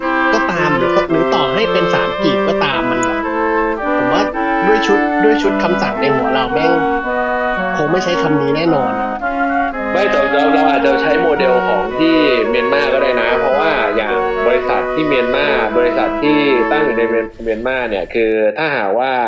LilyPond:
<<
  \new Staff \with { instrumentName = "flute" } { \time 4/4 \tempo 4 = 111 c''4. d''8 e''4 d''4~ | d''4 e''4 c''4 d''4 | g''4 fis''4 e''2 | fis''4 dis''4 cis''2 |
fis''4 f''4 dis''4 f''4 | fis''2 dis''4 cis''4 | dis''4 e''4 fis''8 e''8 dis''4~ | dis''4 e''4 cis''2 | }
  \new Staff \with { instrumentName = "oboe" } { \time 4/4 g'4 a'8 b'8 c''2~ | c''4 b'4 a'4 g'4 | a'2 b'4 a'8 g'8 | fis'1 |
dis'4 f'8 fis'8 gis'2 | fis'4 ais'4 b'4 cis''4 | b'2 cis''4 b'4~ | b'2 a'2 | }
  \new Staff \with { instrumentName = "clarinet" } { \time 4/4 e'4 f'4 g'4 a'4 | g'4 e'2 d'4 | e'4. d'4 cis'16 b16 c'4 | cis'4 b4 ais8 b8 cis'4 |
gis4 cis'4 gis4 cis'4~ | cis'4 fis'2.~ | fis'4 gis'4 fis'2~ | fis'4 e'2. | }
  \new Staff \with { instrumentName = "bassoon" } { \time 4/4 c'4 f4 c4 f4 | g4 gis4 a4 b4 | cis'4 d'4 g4 a4 | ais4 b4 fis8 gis8 ais4 |
c'4 cis'4 c'4 cis'4 | ais4 fis4 b4 ais4 | b8 ais8 gis4 ais4 b4~ | b8 a8 gis4 a2 | }
>>